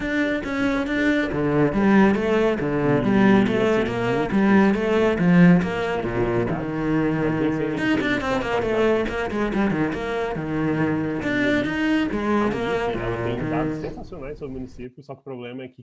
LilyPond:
\new Staff \with { instrumentName = "cello" } { \time 4/4 \tempo 4 = 139 d'4 cis'4 d'4 d4 | g4 a4 d4 g4 | a4 ais4 g4 a4 | f4 ais4 ais,4 dis4~ |
dis2 dis'8 d'8 c'8 ais8 | a4 ais8 gis8 g8 dis8 ais4 | dis2 d'4 dis'4 | gis4 ais4 ais,4 dis4 | }